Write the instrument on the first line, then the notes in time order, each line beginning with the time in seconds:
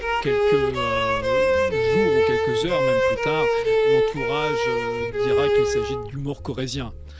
violin
0.00 A#4
0.25 G#4
0.74 C#5
1.22 C5
1.70 A4
2.67 C5
3.15 A#4
3.64 A4
4.15 A#4
5.11 G#4